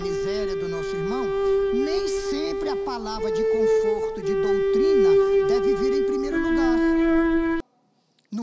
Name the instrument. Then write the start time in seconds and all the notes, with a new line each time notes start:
viola
0.00 G4
3.17 A4
4.22 G4
6.32 E4